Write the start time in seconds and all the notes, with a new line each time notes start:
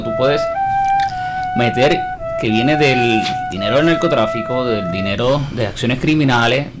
0.00 E5
0.54 G5
1.08 F#5
2.18 E5
2.46 F#5
3.54 E5